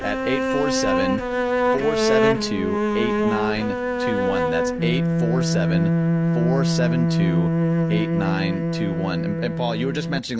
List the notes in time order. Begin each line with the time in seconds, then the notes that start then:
0.00 C4
1.18 B3
1.79 A3
2.35 G#3
3.59 B3
4.78 E3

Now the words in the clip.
at 847 472 8921. That's 847 472 8921. And, and Paul, you were just mentioning